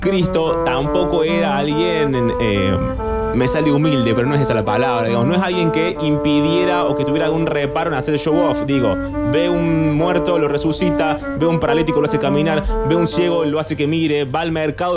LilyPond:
\new Staff \with { instrumentName = "bassoon" } { \time 4/4 \tempo 4 = 142 g8 fis8 e4 d4 g4 | a4 b4 c'4 a4 | b4 c'4 a4 b4 | g4 a4 d2~ |
d2.~ d8 d'8~ | d'8 cis'4 d'2 d8~ | d4. d'4 cis'8 b8 ais8 | b8 a8 g4 a4 d4 | }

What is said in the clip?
Cristo tampoco era alguien, eh, me sale humilde, pero no es esa la palabra, digamos, no es alguien que impidiera o que tuviera algún reparo en hacer show off. Digo, ve un muerto, lo resucita, ve un paralítico, lo hace caminar, ve un ciego, lo hace que mire, va al mercado